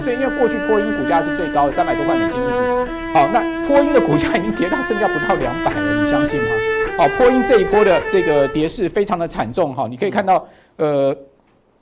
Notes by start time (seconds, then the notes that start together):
0.00 D4
1.74 E4
2.30 B3
2.86 E4
4.54 F4
5.43 E4
5.72 D4
6.29 A4
6.88 G4
7.73 A4
7.87 A#4
8.02 A4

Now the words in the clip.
所以因为过去波音股价是最高的三百多块美金一股。好，那波音的股价已经跌到剩下不到两百了，你相信吗？好，波音这一波的这个跌势非常的惨重哈，你可以看到，呃，